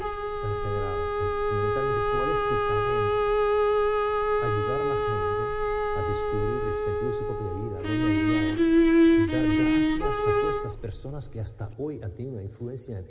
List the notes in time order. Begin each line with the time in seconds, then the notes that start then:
0.00 G#4
7.84 D#4
8.57 E4
9.28 D#4
10.00 G#4